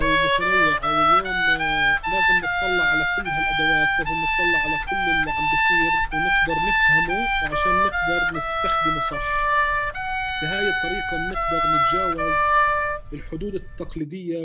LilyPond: \new Staff \with { instrumentName = "oboe" } { \time 4/4 \tempo 4 = 148 cis''4 d''4 e''4 fis''4 | g''4 a''4 f''2 | g''2 a''2 | g''4 a''2 g''4 |
a''4. g''4 d''4 f''8~ | f''8 e''2 d''4.~ | d''8 fis''2.~ fis''8 | e''2 d''2 | }